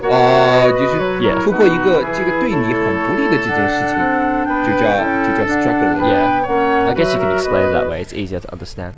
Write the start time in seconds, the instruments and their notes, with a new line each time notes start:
0.00 bassoon A#3, clarinet F#4, oboe C#5, flute F#5
0.50 bassoon B3, flute D#5
0.74 oboe B4
0.98 bassoon F#3, flute C#5
1.22 clarinet E4, oboe A#4
1.48 bassoon B2, clarinet D#4, oboe F#4, flute B4
1.98 bassoon E3, clarinet E4, oboe G#4
2.49 bassoon A3, oboe A4, flute C#5
3.46 bassoon D4, clarinet D4, flute F#5
3.98 bassoon C4
4.44 bassoon B3, oboe B4, flute G5
4.96 bassoon C#4, clarinet E4, oboe A4
5.44 clarinet D4, bassoon D4, flute F#5
5.97 bassoon B3, oboe B4, flute G5
6.42 bassoon A#3, clarinet C#4, oboe C#5, flute F#5
6.93 bassoon F#3, clarinet F#4, oboe B4, flute E5
7.18 oboe A#4
7.42 bassoon B3, oboe B4, flute D#5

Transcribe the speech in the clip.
哦，就是 Yeah. 突破一个这个对你很不利的这件事情，就叫就叫 struggling。Yeah. I guess you can explain it that way. It's easier to understand.